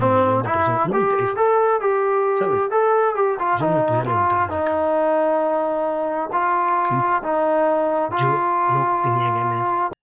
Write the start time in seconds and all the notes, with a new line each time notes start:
0.00 C4
0.45 E4
0.92 G4
1.36 A4
1.80 G4
2.70 A4
3.15 G4
3.39 F4
3.60 D#4
4.05 F4
4.49 D#4
6.32 F4
7.23 D#4
8.11 F4